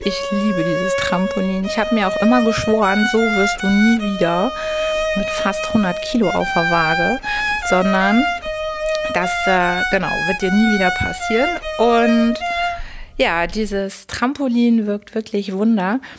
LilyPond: \new Staff \with { instrumentName = "violin" } { \time 4/4 \tempo 4 = 150 cis''1 | dis''2. fis''4 | f''4 fis''4 dis''2~ | dis''2.~ dis''8 f''8 |
g''2 gis''4 f''8 dis''8 | f''4 dis''2 f''4 | fis''4 gis''4 fis''2 | f''4 dis''2 f''4 | }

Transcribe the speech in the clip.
Ich liebe dieses Trampolin. Ich habe mir auch immer geschworen, so wirst du nie wieder. mit fast 100 Kilo auf der Waage, sondern das, äh, genau, wird dir nie wieder passieren. Und ja, dieses Trampolin wirkt wirklich Wunder.